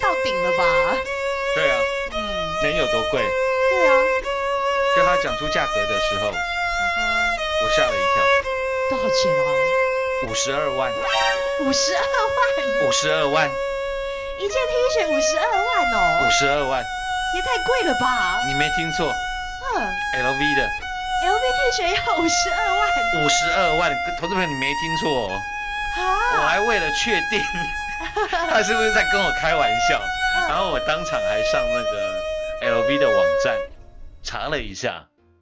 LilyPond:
\new Staff \with { instrumentName = "violin" } { \time 4/4 \tempo 4 = 57 c''4 cis''4 dis''4 c''4 | cis''4 dis''4 f''4 dis''8 cis''8 | c''4.~ c''16 cis''2~ cis''16~ | cis''4.~ cis''16 dis''4 f''4 fis''16~ |
fis''2~ fis''8. gis''4 fis''16~ | fis''8. f''2~ f''16 ais''4 | gis''2. fis''4 | f''8 fis''8 dis''2 cis''4 | }